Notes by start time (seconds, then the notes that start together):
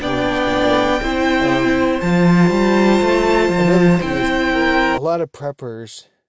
0.00 B3 D4 D5 G5
1.01 C4 E4 C5
2.00 F3 F4 A5
2.50 G3
3.01 A3
3.49 F3
4.01 C4 E4 G5
4.53 A#4